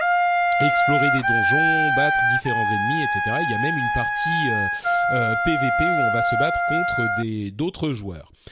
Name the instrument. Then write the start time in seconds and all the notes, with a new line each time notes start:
trumpet
0.00 F5
1.21 G5
2.43 G#5
4.83 F5